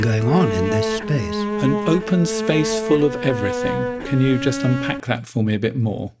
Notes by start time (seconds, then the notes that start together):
0.00 A3
1.00 G#3
2.01 A3
3.00 B3
4.03 C#4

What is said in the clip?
going on in this space. An open space full of everything. Can you just unpack that for me a bit more?